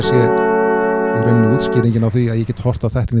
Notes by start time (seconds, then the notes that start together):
0.00 F#3 A3 C#4 F#4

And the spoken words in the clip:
að sé í rauninni útskýringin á því að ég get hort á þættin